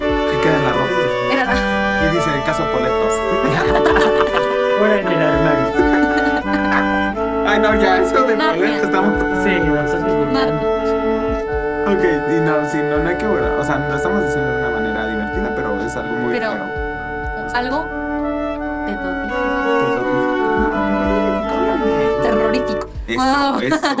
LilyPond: <<
  \new Staff \with { instrumentName = "clarinet" } { \time 4/4 \tempo 4 = 84 d''2 g''4 e''4~ | e''4 d''2 e''4 | fis''4 g''4 e''2 | fis''2 e''2 |
fis''1~ | fis''1~ | fis''4. e''8 fis''2~ | fis''4 e''4. d''4. | }
  \new Staff \with { instrumentName = "violin" } { \time 4/4 a'4 b'8 cis''8 d''2 | cis''4 a'4 b'4 a'4~ | a'4 b'4 a'2~ | a'1~ |
a'1~ | a'1~ | a'2. cis''4 | fis'4 b'4 a'2 | }
  \new Staff \with { instrumentName = "clarinet" } { \time 4/4 fis'2 b'4 a'4~ | a'8 g'8 fis'4 g'4 e'4 | d'8 cis'8 d'4 cis'2 | d'2. cis'4 |
d'1~ | d'1~ | d'2. cis'4 | d'2 cis'4 fis'4 | }
  \new Staff \with { instrumentName = "bassoon" } { \time 4/4 d'8 cis'8 b4 g4 a4~ | a4 d4 b4 cis'4 | d'4 g4 a2 | d8 e8 fis8 d8 a2 |
d1~ | d1~ | d4 d'4. cis'8 b8 ais8 | b8 a8 g4 a4 d4 | }
>>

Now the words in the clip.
Y queda en la ropa. Era la. Y dice el caso Poletos. Ahora en el armario. Ay, no, ya, eso de. Poletos estamos. Sí, nosotros burlando. Sí, no. Ok, y no, sí, no, no hay que burlar. O sea, lo estamos diciendo de una manera divertida, pero es algo muy Pero- feo. Algo terrorífico. Terrorífico. No, terrorífico, habla bien. Terrorífico. Eso, Ah. eso.